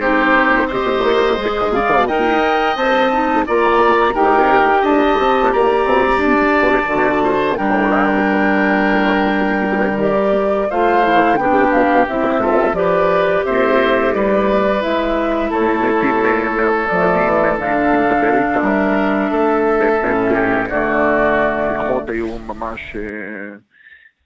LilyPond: <<
  \new Staff \with { instrumentName = "flute" } { \time 4/4 \tempo 4 = 87 c''4 dis''4. f''8 g''4 | a''4 ais''4 g''4 a''4 | ais''4 a''2 g''4~ | g''2~ g''8 d''4 f''8~ |
f''8 g''8 f''8 e''4 d''4 e''8~ | e''8 d''4 e''4 cis''4.~ | cis''8 d''4 f''4. e''4~ | e''2 d''2 | }
  \new Staff \with { instrumentName = "oboe" } { \time 4/4 g'4 c''4. d''8 dis''4~ | dis''4 d''4 ais'4 dis''4 | d''2~ d''8 c''8 ais'4~ | ais'2.~ ais'8 c''8~ |
c''8 g'4. a'8 b'4 c''8~ | c''8 b'2 a'4.~ | a'2. ais'4 | a'4. g'8 fis'2 | }
  \new Staff \with { instrumentName = "clarinet" } { \time 4/4 dis'4 g'4 gis'4 ais'4 | c''8 dis'8 f'4 g'2~ | g'2 fis'4 d'4~ | d'2~ d'8 g'4 f'8 |
e'8 d'4 e'8 f'8 g'4.~ | g'4. e'2~ e'8~ | e'8 a4 d'2~ d'8~ | d'4 cis'4 a2 | }
  \new Staff \with { instrumentName = "bassoon" } { \time 4/4 c'4. ais8 gis4 dis'4 | c'4 ais4 dis'4 d'8 c'8 | ais8 c'8 d'4 d4 g4~ | g2.~ g8 a8~ |
a8 b4 c'4 f4 c'8~ | c'8 g4 gis4 a4.~ | a8 f8 e8 d4. g4 | a4 a,4 d2 | }
>>